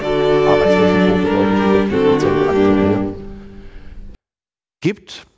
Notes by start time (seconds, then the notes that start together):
0.00 D3 F#4 A4 D5
0.63 F#3 D4
1.24 G3 A#4
1.54 G4
1.89 D3 C4 F#4 A4
2.20 A#3 G4
2.51 G2 D4